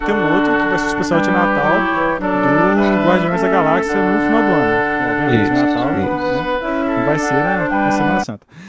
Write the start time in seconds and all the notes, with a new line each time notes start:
0.00 D3 D4 F#4 A4
1.09 G3 G4 B4
1.61 F#3 E4 C#5
1.93 E3
2.17 F#3 D4 A4 D5
2.75 G3 B4 E5
3.29 A3 C#4 A4
3.85 D3 D4 F#5
5.49 D4
5.78 C#4
6.01 B3 B4
6.60 C#4 E4 E5
6.87 A4
7.15 D4 F#5
7.43 G5
7.58 C5
7.69 G3 B4 G5
7.96 F#5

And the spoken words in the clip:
ter um outro que vai ser o especial de Natal do Guardiões da Galáxia no final do ano, né? Obviamente, isso, Natal, isso. né? Não vai ser na, na Semana Santa.